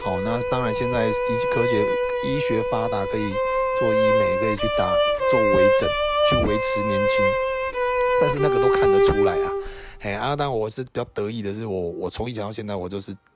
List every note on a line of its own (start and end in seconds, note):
0.00 3.30 B4
3.30 4.57 C5
4.58 5.19 D5
5.19 5.82 C5
5.82 6.45 D5
6.46 7.73 C5
7.73 8.36 B4
8.37 9.63 G4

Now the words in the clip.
哦，那当然，现在医科学医学发达，可以做医美，可以去打做微整，去维持年轻。但是那个都看得出来啊，哎啊，但我是比较得意的是我，我从以前到现在我就是